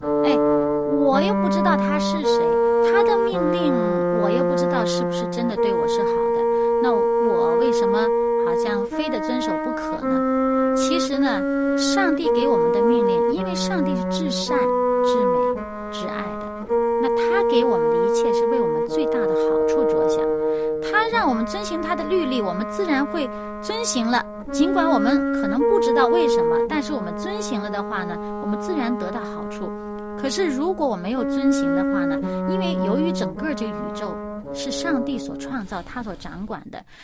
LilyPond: \new Staff \with { instrumentName = "bassoon" } { \time 4/4 \tempo 4 = 54 d4 g4 ais4 f4~ | f4 ais2. | dis'4 c'4 cis'4 ais4 | fis4 b4 gis4 ais4~ |
ais4 dis2 gis4~ | gis2 cis'4 ais4 | gis1 | cis'4 fis4 gis4 cis4 | }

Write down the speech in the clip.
哎，我又不知道他是谁，他的命令我又不知道是不是真的对我是好的，那我为什么好像非得遵守不可呢？其实呢，上帝给我们的命令，因为上帝是至善、至美、至爱的，那他给我们的一切是为我们最大的好处着想，他让我们遵行他的律例，我们自然会遵行了。尽管我们可能不知道为什么，但是我们遵行了的话呢，我们自然得到好处。可是如果我没有遵行的话呢，因为由于整个这个宇宙是上帝所创造、他所掌管的，